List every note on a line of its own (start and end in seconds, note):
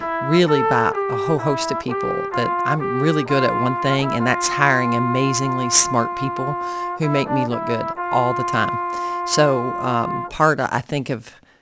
0.00 0.44 E4
0.47 0.93 A4
0.93 1.38 G4
1.38 1.85 E4
1.90 2.32 G4
2.32 2.78 F4
2.79 3.26 G4
3.28 3.99 F4
4.01 4.20 E4
4.20 7.01 F4
7.02 7.25 E4
7.26 7.50 D4
7.51 7.97 E4
7.97 10.31 F4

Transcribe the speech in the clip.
really by a whole host of people that I'm really good at one thing and that's hiring amazingly smart people who make me look good all the time. So um, part I think of